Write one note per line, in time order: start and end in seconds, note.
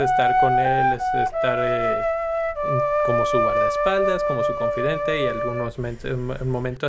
0.00 0.63 F#5
0.63 0.95 G5
0.97 1.29 F#5
1.32 2.55 E5
2.55 5.74 D5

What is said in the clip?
estar con él, es estar eh, como su guardaespaldas, como su confidente y algunos momentos